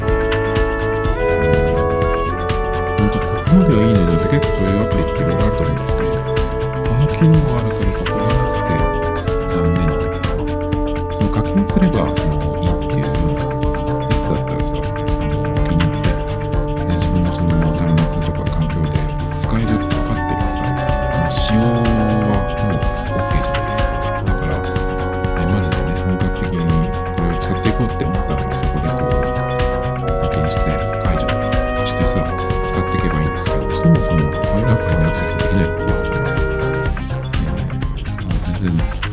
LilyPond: <<
  \new Staff \with { instrumentName = "trumpet" } { \time 4/4 \tempo 4 = 52 a'4 b'8 cis''8 d''4 e''4~ | e''4 cis''2 d''4 | e''4 fis''2.~ | fis''1~ |
fis''4. a''4 gis''4.~ | gis''4 fis''2 cis''4~ | cis''4 dis''4 e''4 dis''4 | cis''4 dis''4 b'4 ais'4 | }
  \new Staff \with { instrumentName = "horn" } { \time 4/4 e'2 a'4 b'8 a'8 | b'4 a'2~ a'8 gis'8 | a'1~ | a'1~ |
a'2 d''2 | cis''4 ais'2.~ | ais'4 b'4 cis''4. b'8 | ais'2~ ais'8 gis'4 g'8 | }
  \new Staff \with { instrumentName = "trombone" } { \time 4/4 cis'4 b4 fis'4 e'4~ | e'2. d'4 | cis'4 d'2.~ | d'1~ |
d'4 fis'2. | f'4 cis'2 fis'4~ | fis'1~ | fis'4 dis'2. | }
  \new Staff \with { instrumentName = "tuba" } { \time 4/4 a4 gis4 fis4 gis4~ | gis4 a2 b4 | a4 d'2 d4~ | d1~ |
d4 d'4 cis'4 b4 | cis'4 fis2.~ | fis4 b4 ais4 b4 | fis4 g4 gis4 dis4 | }
>>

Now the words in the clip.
まではいいのになって結構そういうアプリっていろいろあると思うんですけどこの機能があるからここがなくて残念みたいなその課金すればそのいいっていうようなやつだったらさあの気に入ってで自分のその端末とか環境で使えるって分かってればさ、まあ、使用はもう OK じゃないですか。だからえマジでね本格的にこれを使っていこうって思ったら、ま、そこでこう課金して解除してさ使っていけばいいんですけどそもそもファイルアプリにアクセスできないっていうことが、えー、全然